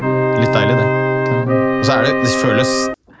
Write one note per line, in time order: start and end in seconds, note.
0.00 1.44 C3
0.00 1.46 D#4
0.00 1.48 G4
0.00 1.47 C5
1.44 2.91 C4
1.44 2.93 G4
1.44 2.94 C5
1.44 2.94 D#5